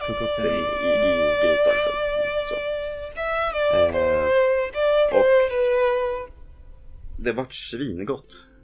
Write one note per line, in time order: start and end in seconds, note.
0.00 3.12 D5
3.16 3.52 E5
3.52 3.91 D5
3.92 4.70 C5
4.74 5.11 D5
5.11 5.49 C5
5.49 6.27 B4